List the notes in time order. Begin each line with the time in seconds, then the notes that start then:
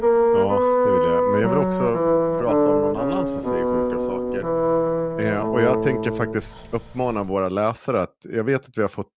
0.00 A#3
0.46 B3
1.42 F#3
1.92 E3
2.46 D3
2.93 C#3
3.42 B2
4.41 E3
5.37 A2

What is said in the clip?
ja, det vill jag. Men jag vill också prata om någon annan som säger sjuka saker. Eh, och jag tänker faktiskt uppmana våra läsare att, jag vet att vi har fått